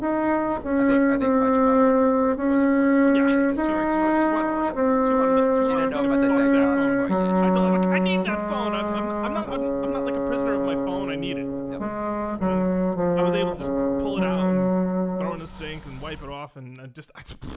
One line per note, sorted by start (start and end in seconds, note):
0.00 0.59 D#4
0.63 1.19 C#4
1.19 2.36 C4
2.36 3.53 C#4
3.56 4.73 D#4
4.74 5.91 C4
5.92 7.09 C#4
7.09 8.26 F#3
8.26 9.43 G#3
9.45 11.79 C#3
11.79 12.37 G#3
12.39 12.95 F#3
12.95 13.54 F3
13.58 14.16 C#3
14.16 15.33 F#3